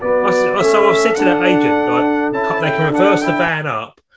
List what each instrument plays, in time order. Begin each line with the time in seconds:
0.00 trombone B3, tuba B3, horn F#4, trumpet D5
0.57 tuba A3, trombone C#4, horn A4, trumpet E5
1.14 tuba D4, trombone D4, trumpet F#5
2.31 tuba C#4, trombone E4, trumpet A5
2.62 trumpet G5
2.88 tuba D4, trombone D4, trumpet F#5
3.21 trombone E4, trumpet G5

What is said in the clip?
so I've said to that agent, like, they can reverse the van up